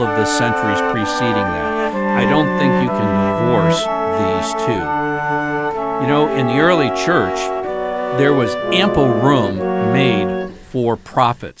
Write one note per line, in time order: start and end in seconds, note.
0.00 0.48 D4
0.00 0.95 A4
0.00 1.91 D5
0.00 0.94 F#5
0.48 0.96 C4
0.94 1.46 B3
0.94 3.81 D4
0.94 1.89 G5
1.46 1.91 A3
1.91 2.39 G3
1.91 2.84 C5
1.91 2.86 A5
2.40 2.87 F#3
2.84 3.36 G3
2.84 3.79 B4
2.84 4.77 E5
3.36 3.78 E3
3.78 4.73 A3
3.78 4.76 C#4
3.78 6.18 A4
4.77 5.72 D3
4.77 5.72 D4
4.77 5.72 F#5
5.72 6.68 A3
5.72 7.62 C#4
5.72 7.63 E5
6.23 6.67 G4
6.67 7.63 A#3
6.67 8.57 F#4
7.63 8.58 F#3
7.63 8.60 B3
7.63 9.54 D5
8.58 9.53 B2
8.58 9.53 G#3
8.58 9.54 F4
9.53 10.48 F#3
9.53 10.49 A#3
9.53 10.49 F#4
9.53 10.50 C#5